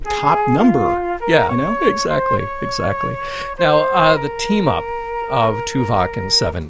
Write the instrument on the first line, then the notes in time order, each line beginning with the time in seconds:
flute
0.04 G#4
0.58 F4
1.20 A#4
1.48 C#5
2.08 C5
2.37 C#5
3.58 C5
4.16 A#4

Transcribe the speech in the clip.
top number. Yeah, You know? exactly, exactly. Now, uh, the team up of Tuvok and Seven